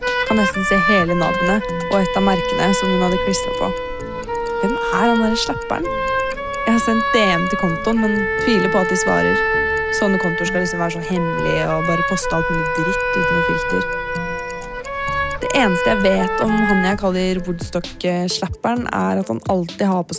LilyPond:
\new Staff \with { instrumentName = "oboe" } { \time 4/4 \tempo 4 = 113 b'8 c''8 d''4 c''4 b'4~ | b'1 | ais'2. c''4 | cis''2. a'4~ |
a'1~ | a'4 b'4 cis''4 b'4~ | b'1 | cis''4 b'4. a'8 gis'4 | }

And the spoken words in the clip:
Kan nesten se hele navnet og et av merkene som hun hadde klistra på. Hvem er han derre slapperen? Jeg har sendt DM til kontoen, men tviler på at de svarer. Sånne kontoer skal liksom være så hemmelige og bare poste alt mulig dritt uten noe filter. Det eneste jeg vet om han jeg kaller Woodstock-slapperen, er at han alltid har på